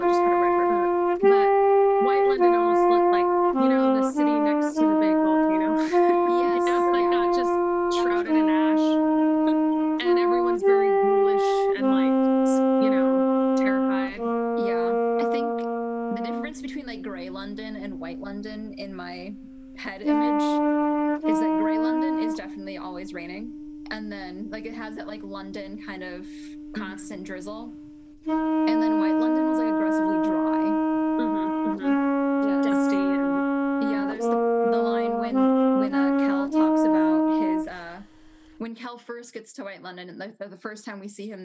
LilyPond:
\new Staff \with { instrumentName = "saxophone" } { \time 4/4 \tempo 4 = 51 f'4 g'4 f'4 c'8 d'8 | dis'4 f'2 dis'4~ | dis'8 f'8 g'4 c'2 | ais2 c'2~ |
c'4 d'4 dis'4 d'4~ | d'1 | dis'2. cis'4~ | cis'4 ais4 c'8 cis'8 dis'4 | }